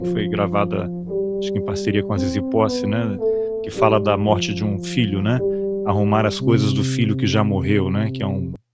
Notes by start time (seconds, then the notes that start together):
0.00 F3
1.09 G3
2.15 C4
2.66 B3
3.19 A3
3.76 G3
4.26 F3
5.37 G3
6.39 C3